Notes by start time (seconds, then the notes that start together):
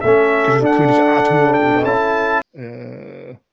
0.00 A3 C#4 A4 E5
0.60 D4 F#5
1.53 G5
1.83 C#4 E4 A5